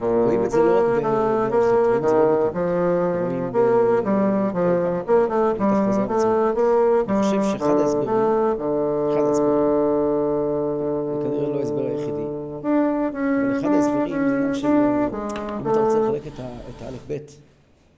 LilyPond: \new Staff \with { instrumentName = "bassoon" } { \time 4/4 \tempo 4 = 119 ais,4 ais4 a4 ais4 | dis4 f2 ais4 | g4 f4 ais8 a8 g4 | a4 ais4 g4 d4 |
a4 d2.~ | d1~ | d4 d'4 cis'4 d'4 | cis'4 d'4 gis4 a4 | }